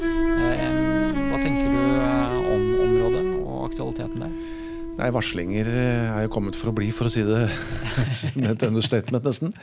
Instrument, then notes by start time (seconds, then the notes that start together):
viola
0.00 E4
0.56 D#4
1.13 C#4
2.29 F#4
3.42 E4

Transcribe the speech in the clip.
Eh, Hva tenker du eh, om området og aktualiteten der? Nei, Varslinger eh, er jo kommet for å bli, for å si det med et understatement, nesten.